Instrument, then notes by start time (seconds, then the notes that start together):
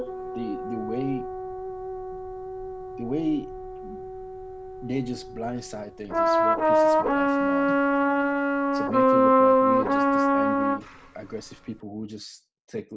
trombone
0.00 F#4
6.11 E4
6.58 D#4
7.07 C#4
8.91 C4
9.86 C#4